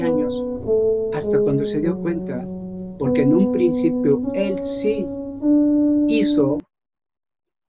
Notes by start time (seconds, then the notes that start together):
0.00 B3
0.65 A3
1.22 G#3
1.82 F#3
3.03 B3
4.23 C#4
5.41 D4